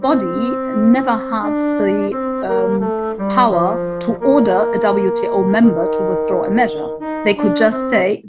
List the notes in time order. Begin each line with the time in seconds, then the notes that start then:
0.00 C4
1.41 D4
2.11 C4
2.47 A#3
2.79 A3
3.18 G3
3.49 F3
4.19 A#3
5.61 D#3
6.99 D#4
7.36 D4
7.70 C4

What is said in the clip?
body never had the um, power to order a WTO member to withdraw a measure. They could just say